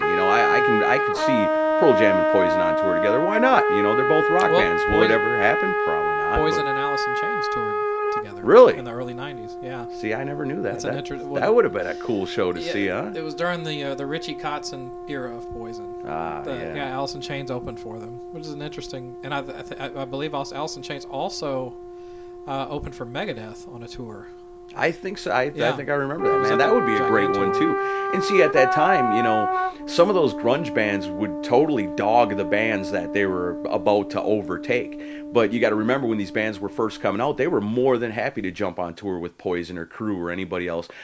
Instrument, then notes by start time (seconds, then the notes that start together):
trombone
0.00 G#4
1.17 D#4
3.55 G#4
8.24 F4
26.18 G4
28.55 F#4
29.72 D4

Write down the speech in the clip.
You know, I, I can I could see Pearl Jam and Poison on tour together. Why not? You know, they're both rock Well, bands. Will Poison- it ever happen? Probably not. Poison but- and Alice in Chains toured together. Really? In the early '90s. Yeah. See, I never knew that. That's an That, inter- well- that would have been a cool show to Yeah, see, huh? It was during the uh, the Richie Kotzen era of Poison. Ah, The, yeah. yeah. Alice in Chains opened for them, which is an interesting. And I I, th- I believe also Alice in Chains also uh, opened for Megadeth on a tour. I think so. I, I think I remember that, man. at That would be a great one, too. And see, at that time, you know, some of those grunge bands would totally dog the bands that they were about to overtake. But you got to remember when these bands were first coming out, they were more than happy to jump on tour with Poison or Crue or anybody else.